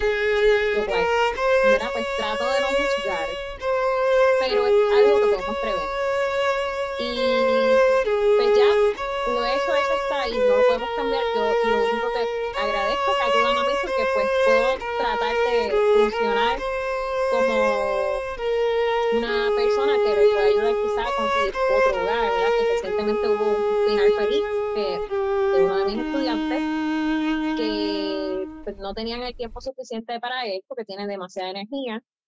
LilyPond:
\new Staff \with { instrumentName = "violin" } { \time 4/4 \tempo 4 = 67 gis'4 ais'8 c''8 cis''2 | c''4 gis'4 cis''2 | c''4 gis'4 cis''4. b'8 | ais'2 cis''4. c''8~ |
c''8 ais'4 gis'8 ais'8 c''4.~ | c''8 ais'4 gis'2 cis''8 | c''8 ais'4 gis'2~ gis'8 | g'4 dis'2. | }